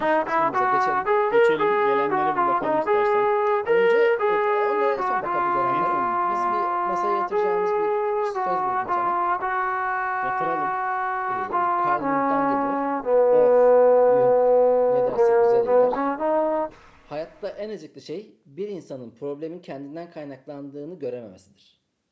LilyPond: \new Staff \with { instrumentName = "trombone" } { \time 4/4 \tempo 4 = 115 dis'8 e'8 fis'4 gis'8 ais'8 gis'4 | fis'8 f'8 dis'8 gis'4. ais'4 | gis'4. fis'8 f'2~ | f'2 gis'2 |
fis'4 f'4 fis'2~ | fis'2 f'4 cis'4~ | cis'4 b2.~ | b4 ais4 b8 cis'8 dis'4 | }